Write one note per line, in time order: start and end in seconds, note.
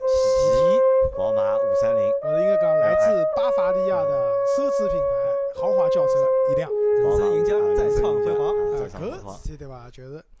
0.00 1.11 C5
1.12 2.22 C#5
2.22 3.32 D#5
3.32 5.55 C#5
5.56 6.67 C5
6.67 8.89 G#4